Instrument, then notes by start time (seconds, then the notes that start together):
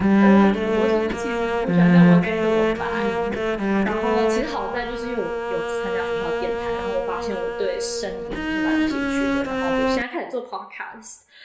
cello
0.00 G3
0.54 A3
1.12 A#3
1.67 F3
2.24 A3
2.76 A#3
3.35 A3
3.58 G3
3.88 A3
4.42 A#3
8.35 D#4
8.90 C#4
9.45 C4